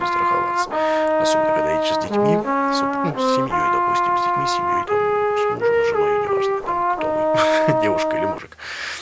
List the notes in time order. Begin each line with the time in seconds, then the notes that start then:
0.00 F4
0.71 D#4
2.09 G#3
2.43 C#4
3.14 C4
3.51 F4
4.87 G#4
5.60 A#4
5.94 G#4
6.26 G4
6.66 F4
6.97 D#4